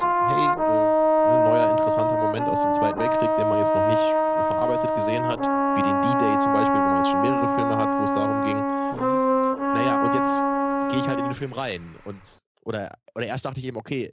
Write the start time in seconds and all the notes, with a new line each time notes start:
0.00 F4
0.57 D#4
2.36 D4
2.98 D#4
5.37 C#4
8.99 C4
9.57 C#4